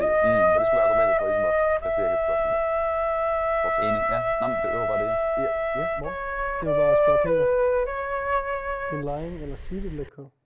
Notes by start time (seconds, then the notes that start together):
0.00 D#5
0.58 E5
1.18 D#5
1.80 E5
6.03 C#5
6.65 D5
7.25 B4
7.85 C#5